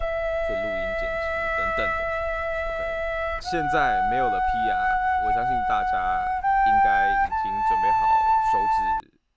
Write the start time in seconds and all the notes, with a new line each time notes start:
0.00 E5
3.44 F#5
6.41 G5
7.29 A5